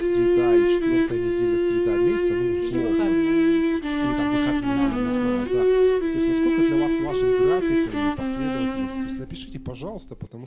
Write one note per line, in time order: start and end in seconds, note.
0.00 0.81 F4
0.81 1.08 E4
1.09 2.72 F4
2.72 3.82 E4
3.82 4.62 D4
4.62 4.90 C#4
4.91 5.45 B3
5.46 6.00 F#4
6.00 7.08 E4
7.08 7.60 F#4
7.60 7.88 E4
7.93 8.16 D4
8.16 9.25 C4